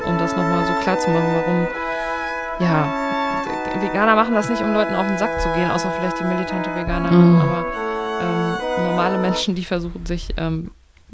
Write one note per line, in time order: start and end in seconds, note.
0.00 0.88 C#4
0.00 0.86 E4
0.00 0.85 A4
0.00 1.72 A5
0.85 1.73 B3
0.85 1.71 D#4
0.85 2.56 B4
1.71 2.57 E4
1.71 3.44 E4
1.71 2.59 G#5
2.59 3.45 C#4
2.59 3.45 C#5
2.59 4.31 A5
3.44 4.29 D#4
3.44 4.27 F#4
3.44 6.88 B4
4.27 8.56 E4
4.27 5.15 E4
4.27 7.71 G#5
5.16 6.02 E3
6.02 6.45 E4
6.45 6.85 D#4
6.85 7.28 C#4
6.85 8.59 C#5
7.28 7.71 B3
7.71 8.57 A3
7.71 9.43 F#5
8.57 9.43 B3
8.57 9.46 D#4
8.57 8.99 B4
8.99 9.42 A4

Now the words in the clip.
um das nochmal so klar zu machen, warum, ja, Veganer machen das nicht, um Leuten auf den Sack zu gehen, außer vielleicht die militante Veganerin, Mhm. aber ähm, normale Menschen, die versuchen sich ähm,